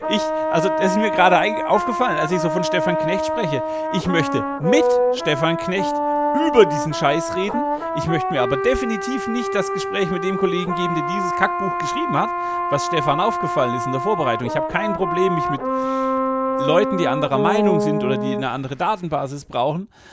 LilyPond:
\new Staff \with { instrumentName = "trombone" } { \time 4/4 \tempo 4 = 104 dis'2. f'4 | dis'2. cis'4 | b4 e'4 d'2 | e'4 d'8 e'8 fis'8 g'4.~ |
g'2~ g'8 f'4.~ | f'1~ | f'4 dis'8 e'8 f'4 c'4~ | c'2 gis2 | }